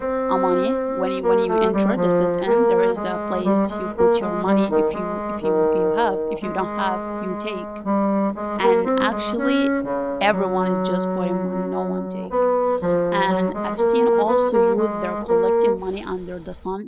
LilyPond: \new Staff \with { instrumentName = "bassoon" } { \time 4/4 \tempo 4 = 122 c'2~ c'8 ais8 a8 g8 | f4 ais4 gis4 g8 gis8 | ais8 gis8 g8 dis8 gis4 dis4~ | dis4 gis2. |
g4 gis8 ais8 c'8 gis8 cis'4 | cis4 fis2.~ | fis4 b4 f4 fis8 gis8 | ais4 b8 ais8 gis4 ais4 | }